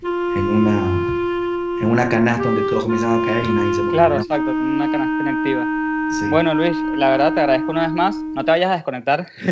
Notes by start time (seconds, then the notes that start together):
0.02 F4
2.37 G4
2.85 F4
4.26 D#4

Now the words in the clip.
en una en una canasta donde todos comienzan a caer y nadie se mueve. Claro, ¿no? exacto, una canasta inactiva. Sí. Bueno, Luis, la verdad te agradezco una vez más. No te vayas a desconectar.